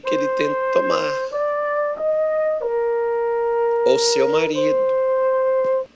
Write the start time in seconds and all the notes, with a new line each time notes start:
0.03 C5
1.31 D5
1.97 D#5
2.61 A#4
4.54 C5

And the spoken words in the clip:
que ele tenta tomar ou seu marido,